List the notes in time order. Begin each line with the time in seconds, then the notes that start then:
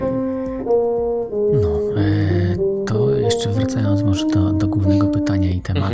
0.00 C4
0.65 A#3
1.30 G#3
1.95 D#3
2.29 F3
2.56 G3
2.92 G#3
3.22 A#3
3.54 C4
3.84 D4
4.16 D#4
4.84 D4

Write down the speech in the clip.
No, e, to jeszcze wracając może do, do głównego pytania i tematu.